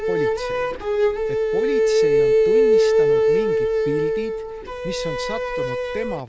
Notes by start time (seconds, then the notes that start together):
0.00 A4
0.36 B4
0.80 G#4
1.16 A4
4.65 B4